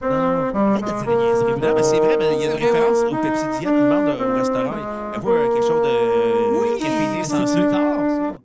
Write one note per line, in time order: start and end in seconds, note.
0.01 0.53 C4
0.53 0.79 G3
0.80 1.05 G#3
1.05 1.57 A#3
1.60 2.59 D#3
2.59 3.10 A#3
3.10 3.62 D#4
3.64 4.16 D4
4.18 4.69 C4
4.69 5.21 G#3
5.24 6.78 A#3
6.78 7.28 D#4
7.28 8.32 D4